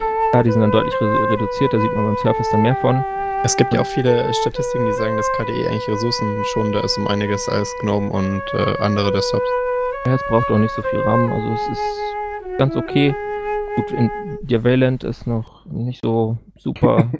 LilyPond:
\new Staff \with { instrumentName = "flute" } { \time 4/4 \tempo 4 = 133 a'4 b'4 c''4 b'4~ | b'4 a'4 g'2~ | g'4 a'4 b'4 c''4 | b'1~ |
b'2 cis''2 | b'2 cis''2 | c''4 gis'2~ gis'8 fis'8 | e'8 fis'8 gis'2. | }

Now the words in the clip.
Klar, die sind dann deutlich re reduziert, da sieht man beim Surface dann mehr von. Es gibt ja auch viele Statistiken, die sagen, dass KDE eigentlich ressourcenschonender ist um einiges als GNOME und äh, andere Desktops. Ja, es braucht auch nicht so viel RAM, also es ist ganz okay. Gut, in, der Wayland ist noch nicht so super.